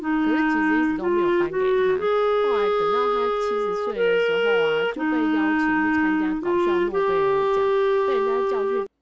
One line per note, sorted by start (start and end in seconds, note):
0.00 0.98 D#4
0.99 1.48 F4
1.49 1.98 F#4
1.98 3.95 G#4
3.95 4.94 A#4
4.96 6.41 D#4
6.41 6.90 F4
6.91 8.87 G4